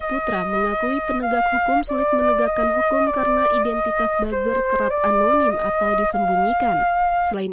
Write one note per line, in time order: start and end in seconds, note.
0.00 1.21 D#5
1.21 1.83 F5
1.87 2.45 D5
2.45 3.06 D#5
3.06 3.63 D5
3.63 4.24 D#5
4.31 4.90 C5
4.90 5.50 D5
5.50 6.12 D#5
6.12 7.34 F5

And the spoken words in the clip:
Putra mengakui penegak hukum sulit menegakkan hukum karena identitas buzzer kerap anonim atau disembunyikan. Selain